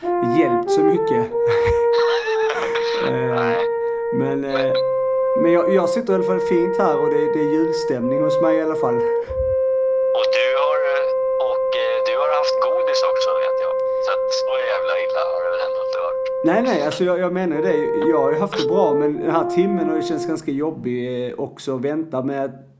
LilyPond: \new Staff \with { instrumentName = "horn" } { \time 4/4 \tempo 4 = 94 f'4 g'8 a'8 ais'4. a'8 | ais'2. c''4~ | c''4. ais'2~ ais'8~ | ais'8 c''4 ais'4 c''4.~ |
c''1~ | c''1~ | c''2.~ c''8 ais'8~ | ais'4 a'4 f'2 | }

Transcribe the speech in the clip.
hjälpt så mycket. Eh, men eh, men jag, jag sitter i alla fall fint här och det, det är julstämning hos mig i alla fall. Och du har, och du har haft godis också vet jag. Så att så jävla illa har det väl ändå inte varit. Nej, nej, alltså jag, jag menar det. Jag har ju haft det bra, men den här timmen har ju känts ganska jobbig också att vänta med.